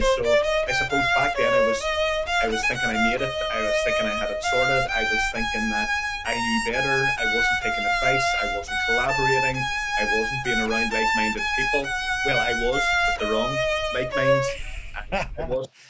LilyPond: \new Staff \with { instrumentName = "violin" } { \time 4/4 \tempo 4 = 132 c''8 d''8 dis''8 g''8 f''4 cis''4 | dis''4 f''8 fis''16 gis''16 fis''8 f''8 dis''4~ | dis''4.~ dis''16 f''4 g''4 gis''16~ | gis''4.~ gis''16 ais''4 gis''4 fis''16~ |
fis''8. f''2~ f''16 fis''4 | a''4 gis''2 fis''8 gis''8 | a''4 gis''4 fis''2 | f''4 dis''2 cis''4 | }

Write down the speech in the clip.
So I suppose back then I was I was thinking I made it. I was thinking I had it sorted. I was thinking that I knew better. I wasn't taking advice. I wasn't collaborating. I wasn't being around like-minded people. Well, I was, but the wrong like minds. I, was